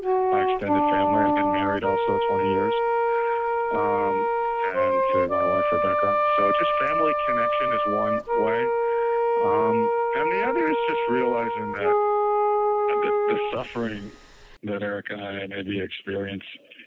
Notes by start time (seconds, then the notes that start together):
0.00 F#4
0.62 D4
1.81 A#4
4.73 C5
5.28 D5
8.26 A#4
11.79 G#4